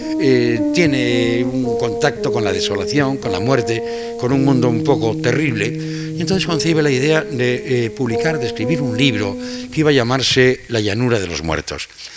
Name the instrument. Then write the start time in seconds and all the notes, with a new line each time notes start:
tuba
0.00 D#4
0.55 D4
1.09 C4
1.63 A#3
2.15 G#3
3.22 A#3
4.30 D#3
6.47 G#3
8.10 A#3
8.59 B3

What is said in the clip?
tiene un contacto con la desolación, con la muerte, con un mundo un poco terrible, y entonces concibe la idea de publicar, de escribir un libro que iba a llamarse La llanura de los muertos.